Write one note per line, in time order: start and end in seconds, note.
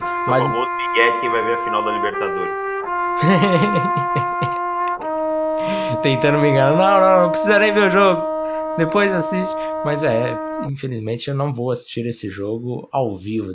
0.01 2.12 F4
2.12 2.84 G4
2.85 4.99 F4
5.01 10.69 D#4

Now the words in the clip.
Então, mas... O famoso Big quem vai ver a final da Libertadores. Tentando me enganar. Não, não, não precisa nem ver o jogo depois assiste. Mas é, infelizmente eu não vou assistir esse jogo ao vivo.